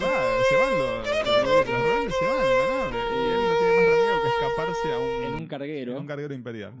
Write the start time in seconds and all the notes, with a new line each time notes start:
0.00 C5
1.04 D5
1.12 D#5
1.25 D5
1.44 C5
1.66 A#4
2.09 C5
2.91 A#4